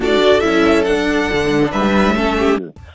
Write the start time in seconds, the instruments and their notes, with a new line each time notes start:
0.00 cello D4, viola F#4, violin A4 D5
0.40 cello C#4, viola E4, violin E5
0.84 cello D4, viola D4, violin F#5
1.32 cello D3
1.71 cello G3, violin B4 E5
2.15 cello A3, viola C#4, violin A4
2.38 violin G4